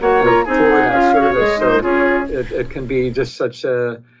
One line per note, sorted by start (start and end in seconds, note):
0.00 0.46 A#3
0.00 0.22 F#4
0.00 0.45 C#5
0.00 0.23 F#5
0.22 0.44 F4
0.22 0.44 A#5
0.44 0.87 C4
0.44 0.91 D#4
0.44 1.13 G#4
0.44 0.67 G#5
0.68 0.89 F#5
0.87 1.33 C#4
0.87 1.15 F4
0.87 1.34 F5
1.15 1.33 F#4
1.15 1.59 C#5
1.33 1.56 G#4
1.33 1.82 D#5
1.40 1.83 G#3
1.56 1.79 D#4
1.56 1.82 C5
1.79 2.29 C#4
1.79 2.24 F4
1.79 2.28 G#4
1.79 2.27 C#5